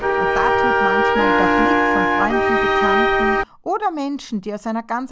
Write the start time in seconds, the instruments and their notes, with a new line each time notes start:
0.00 double bass D#4, trombone G4, oboe A#4, clarinet G5
1.14 double bass D4, trombone F4, clarinet G#5
2.28 double bass D#4, trombone G4, oboe D#5, clarinet G5